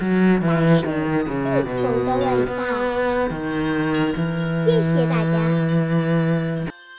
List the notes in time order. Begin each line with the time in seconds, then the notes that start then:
0.00 F#3
0.41 E3
0.84 D#3
1.27 C#3
1.65 B2
2.47 B3
3.30 D#3
4.16 E3